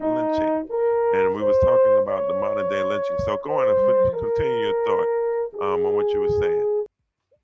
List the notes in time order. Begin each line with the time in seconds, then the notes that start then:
0.00 D#4
0.69 A#4
1.39 C5
2.06 C#5
3.47 C5
4.13 A#4
5.53 G#4